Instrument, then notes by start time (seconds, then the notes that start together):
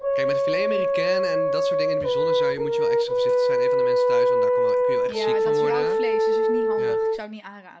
horn
0.00 C#5
2.03 B4
2.57 A#4
3.07 B4
5.13 A4